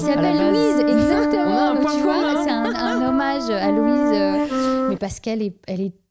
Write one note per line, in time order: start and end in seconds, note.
0.00 2.71 D4
2.71 3.61 E4
3.61 4.48 D4
4.48 4.93 C4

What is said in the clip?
qui à la s'appelle. Louise, exactement. On a un Donc, point tu vois, c'est un, un hommage à Louise, euh, mais parce qu'elle est, elle est